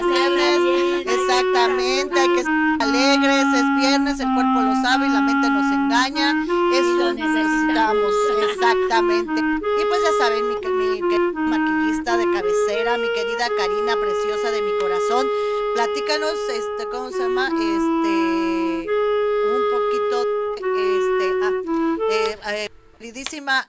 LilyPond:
\new Staff \with { instrumentName = "clarinet" } { \time 4/4 \tempo 4 = 86 f'4. fis'4. f'8 dis'8 | cis'2 c'4 cis'4~ | cis'8. dis'8 f'4 dis'4 gis'8.~ | gis'16 fis'8 f'8 dis'8 gis'4. fis'8 f'16~ |
f'16 dis'4 f'8 gis'8 ais'4 gis'8.~ | gis'1~ | gis'8 fis'8 e'2 gis'4~ | gis'4. fis'4. e'8 a'8 | }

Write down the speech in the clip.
es viernes. Exactamente, hay que alegres, es viernes, el cuerpo lo sabe y la mente nos engaña. Es y lo necesitamos. exactamente. Y pues ya saben, mi, mi maquillista de cabecera, mi querida Karina, preciosa de mi corazón, platícanos, este, ¿cómo se llama? Este, un poquito, este, ah, eh, eh, queridísima,